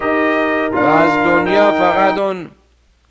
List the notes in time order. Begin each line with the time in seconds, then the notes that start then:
0.00 D#4 G4 A#4 D#5
0.72 D4 F4 F5
1.45 D#4 G5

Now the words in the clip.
و از دنیا فقط اون